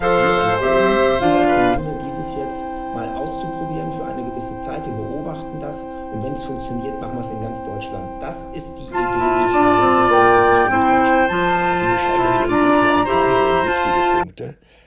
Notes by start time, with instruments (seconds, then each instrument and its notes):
0.00 bassoon F3, clarinet A4, oboe C5, flute F5
0.60 bassoon C4, clarinet G4, flute E5
1.19 bassoon D4, clarinet F4, flute F5
1.47 oboe B4
1.76 bassoon C4, clarinet E4, oboe C5, flute G5
8.90 bassoon F4, clarinet F4, flute A5
9.18 bassoon E4
9.52 bassoon D4, oboe D5
9.79 bassoon C4
10.08 bassoon A#3, flute G5
10.68 bassoon C4, clarinet E4, oboe C5
11.27 bassoon F3, clarinet F4, flute A5
11.88 bassoon F4
12.17 bassoon E4
12.48 bassoon D4, oboe D5, flute A#5
13.05 bassoon E4, clarinet G4, oboe C5
13.63 clarinet F4, bassoon F4, flute A5